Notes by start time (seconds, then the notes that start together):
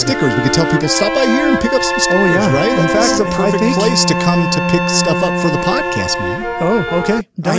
0.00 D4 F4 A4 F5
0.81 E4 C5 G5
1.61 F4 A5
2.37 E4 G5
2.44 C4
3.20 F3 F4 A5
5.62 F4
6.41 A#3 A#4 F5
6.82 G#4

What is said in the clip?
stickers, we could tell people stop by here and pick up some oh, stickers. Oh, yeah. right. In fact, this is a perfect think- place to come to pick stuff up for the podcast, man. Oh, okay, done.